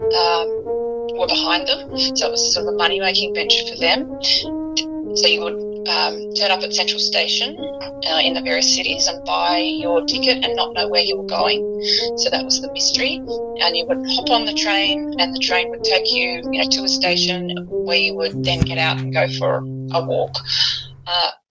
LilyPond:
\new Staff \with { instrumentName = "tuba" } { \time 4/4 \tempo 4 = 95 a4 ais4 dis'8 cis'8 c'8 ais8 | gis8 g8 gis8 ais8 c'8 cis'8 dis'4 | gis1 | cis'4 c'4 cis'4 dis'8 d'8 |
c'8 ais8 gis8 g8 gis4 ais8 c'8 | cis'8 c'8 ais4 c'8 d'8 dis'8 d'8 | c'8 ais8 a8 b8 c'4 f4 | g4 c2. | }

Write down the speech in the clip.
um, were behind them. So it was sort of a money-making venture for them. So you would um, turn up at Central Station uh, in the various cities and buy your ticket and not know where you were going. So that was the mystery. And you would hop on the train, and the train would take you, you know, to a station where you would then get out and go for a walk. Uh,